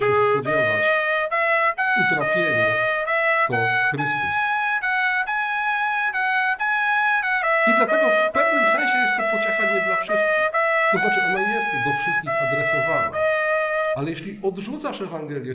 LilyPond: \new Staff \with { instrumentName = "trumpet" } { \time 4/4 \tempo 4 = 137 gis'4 dis''2 e''4 | fis''4 dis''2 e''4 | fis''4 gis''2 fis''4 | gis''2 fis''4 gis''4~ |
gis''8 fis''8 e''4 dis''4 e''4 | fis''4 e''2 dis''4 | e''4 fis''4 gis''2 | e''2 dis''2 | }